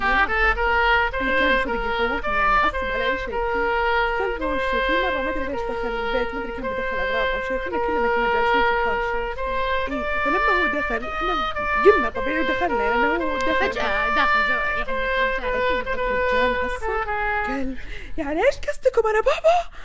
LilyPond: \new Staff \with { instrumentName = "oboe" } { \time 4/4 \tempo 4 = 109 g'8 a'8 ais'4 c''4 ais'4 | d''4 c''4 ais'2 | c''2 ais'2 | c''2 ais'2~ |
ais'4 c''4 d''2 | dis''4 d''4 c''4 ais'4 | c''4 d''2 c''4 | b'8. c''16 b'4. a'8 gis'4 | }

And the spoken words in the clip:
بخاف ترى صدق. اي كان إيه. صدق يخوفني يعني يعصب على أي شيء. السالفه وشو في مرة ما أدري ليش دخل البيت ما أدري كان بيدخل أغراض أو شيء وحنا كلنا كنا جالسين في الحوش. حاش إيه. إي فلما هو دخل إحنا قمنا طبيعي ودخلنا لأنه هو دخل. فجأة داخل زو يعني الرجال أكيد الرجال عصب قال يعني إيش قصدكم؟ أنا بابا!